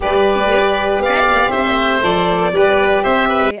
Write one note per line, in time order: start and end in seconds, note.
0.00 0.98 G3
0.00 2.00 G4
0.00 1.02 B4
0.00 1.02 D5
0.98 1.48 B3
0.98 1.50 F5
1.05 1.50 D5
1.50 2.02 C4
1.50 2.51 C5
1.50 2.01 E5
2.00 2.52 F3
2.00 2.51 A4
2.00 3.04 D5
2.52 3.02 G3
2.52 3.51 G4
2.52 3.03 B4
3.03 3.51 C4
3.03 3.28 C5
3.03 3.51 E5
3.29 3.51 B4